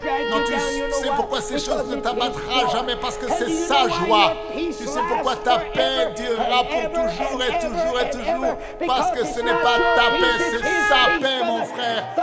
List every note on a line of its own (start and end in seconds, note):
0.02 1.19 A#4
1.19 9.41 G#4
9.41 10.58 A#4
10.60 11.19 G#4